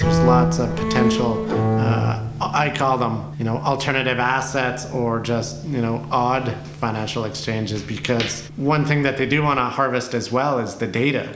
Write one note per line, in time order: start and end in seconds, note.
0.00 0.75 E3
0.77 1.52 A3
1.53 2.25 A2
2.25 9.56 D3